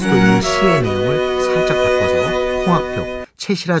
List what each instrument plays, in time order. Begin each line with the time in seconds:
0.00 cello F#3, viola C#4, violin A#4 F#5
0.40 cello A#3, viola F#4, violin C#5 E5
0.82 cello B3, violin B4 D#5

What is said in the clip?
수도 있는 시의 내용을 살짝 바꿔서 홍학표, 최시라